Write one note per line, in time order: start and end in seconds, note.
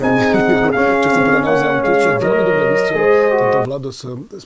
0.00 0.74 C4
0.00 0.73 D#4
0.00 1.45 G#4
0.00 0.34 G#5
0.34 0.70 F#5
0.72 2.20 C#4
0.72 1.10 C#4
0.72 1.45 F5
1.10 1.45 C4
1.45 1.82 A#3
1.45 2.91 C#5
1.45 1.82 F#5
1.82 2.19 G#3
1.82 2.19 F5
2.20 2.93 F#3
2.20 2.93 A#4
2.20 3.65 D#5
2.94 3.65 G#3
2.94 3.30 G#4
2.94 3.65 C5
3.30 3.65 F#4